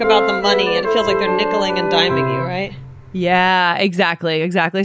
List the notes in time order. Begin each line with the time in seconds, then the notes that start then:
0.00 A3 C4 A4 F5
0.41 G#3 B3 B4 E5
0.65 D5
0.83 A3 E4 A4 C5
1.06 G3
1.24 F#3 D4
1.67 G3 G4 B4
2.07 C3 E4 C5